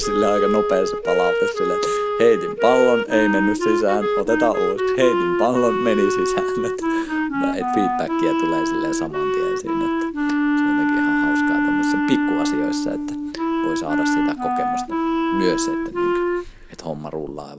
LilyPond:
\new Staff \with { instrumentName = "clarinet" } { \time 4/4 \tempo 4 = 117 gis'2 ais'4 gis'4~ | gis'4 ais'4 dis'4 f'8 fis'16 gis'16~ | gis'16 dis'8 gis'8 fis'8 f'4 fis'4~ fis'16~ | fis'4~ fis'16 e'8 dis'8 cis'8 b4 e'16~ |
e'4.~ e'16 fis'4 e'4 d'16~ | d'1~ | d'2 e'4 d'4 | b4 e'2 f'4 | }